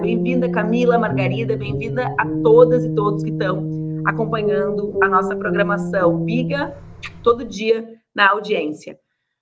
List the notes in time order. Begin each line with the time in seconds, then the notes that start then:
0.00 F3
1.09 C3
1.68 C#3
2.20 D#3
4.36 G#3
4.93 G3
5.45 F3
5.99 E3